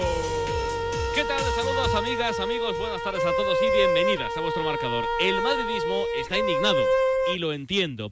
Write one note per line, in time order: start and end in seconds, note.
0.00 3.13 A#4
3.13 4.16 C5
4.16 6.26 A#4
6.31 7.35 C5